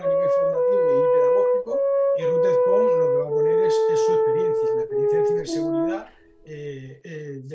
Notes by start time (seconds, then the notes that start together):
0.00 C#5
0.53 B4
1.68 C#5
2.19 B4
3.27 A4
4.89 G#4
5.47 E4